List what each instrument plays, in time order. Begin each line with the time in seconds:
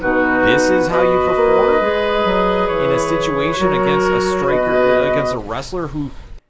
0.00 bassoon B2, clarinet D#4, oboe F#4, flute B4
0.88 bassoon B3, clarinet F#4, oboe B4, flute D#5
1.35 bassoon A#3
1.80 bassoon G#3, clarinet G#4
2.24 bassoon F#3
2.67 bassoon E3, flute C#5
3.56 bassoon F#3, clarinet F#4, oboe A#4
4.46 bassoon B2, oboe B4, flute D#5